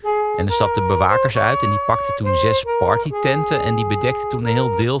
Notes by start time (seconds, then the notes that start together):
0.03 G#4
0.48 A#4
1.08 C5
1.33 C#5
2.22 C5
2.63 A#4
3.09 G#4
4.42 A#4